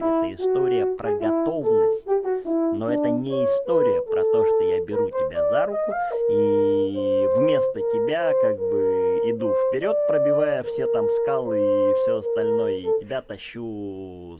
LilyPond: \new Staff \with { instrumentName = "horn" } { \time 4/4 \tempo 4 = 147 e'4 fis'4. gis'8 e'4 | a'4 g'8 fis'8 e'4 d'4 | cis''4 b'4 a'2 | ais'8 c''8 d''4 dis''8 f''8 ais'4~ |
ais'4 c''2 ais'4 | c''4 ais'2 c''4 | d''2 ais'2 | c''2 ais'4. a'8 | }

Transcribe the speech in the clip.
это история про готовность но это не история про то, что я беру тебя за руку и вместо тебя как бы иду вперед, пробивая все там скалы и все остальное, и тебя тащу